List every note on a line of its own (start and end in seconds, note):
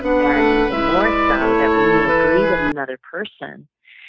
0.00 0.33 B3
0.00 0.70 D4
0.00 1.70 B4
0.00 0.71 F#5
0.33 0.67 A3
0.71 1.39 G#3
0.71 2.58 E4
0.71 1.04 E5
1.04 1.38 D5
1.39 2.04 A3
1.39 2.08 C#5
1.71 2.39 A4
2.04 2.72 E3
2.04 2.72 B4
2.42 2.72 G#4
2.58 2.72 D4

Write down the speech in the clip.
and even more so that when you agree with another person,